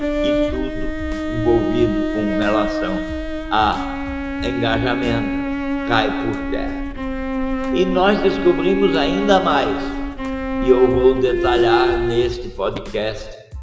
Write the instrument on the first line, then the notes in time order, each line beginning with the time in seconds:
viola
0.00 D4
0.51 D#4
3.73 C#4
6.95 C4
8.03 C#4
10.16 C4
11.25 F4